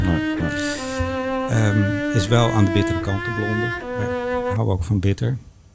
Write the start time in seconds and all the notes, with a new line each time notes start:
0.00 D#4
0.40 D4
0.77 C4
1.52 D4
2.28 E4
3.04 F4
3.81 B3